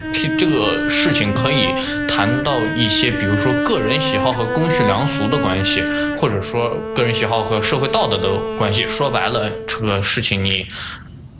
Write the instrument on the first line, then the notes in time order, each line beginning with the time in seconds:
cello
0.00 D#4
0.62 D4
1.24 C4
1.84 D4
2.47 D#4
3.10 D4
3.71 C4
4.34 B3
4.96 C#4
5.57 D4
6.18 A3